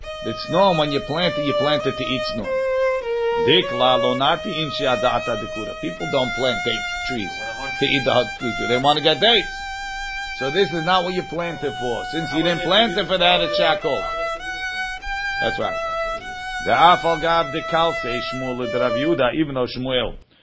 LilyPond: \new Staff \with { instrumentName = "violin" } { \time 4/4 \tempo 4 = 100 dis''2 d''4 dis''4 | c''4 ais'4 cis''4 dis''4~ | dis''2 f''2 | g''2 f''8. ais''16 g''4~ |
g''2. fis''4~ | fis''2 d''4 e''4 | fis''4 g''4 e''4 fis''4~ | fis''4 e''2 d''4 | }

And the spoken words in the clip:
It's non when you plant it, you plant it to eat snon. Dikla lonati inshi adaata dekura. People don't plant date trees to eat the. They want to get dates. So this is not what you planted for. Since you didn't plant it for that, it's shakol. How this could be different? That's right. The afal gav de kalse Shmuel de Rav Yehuda, even though Shmuel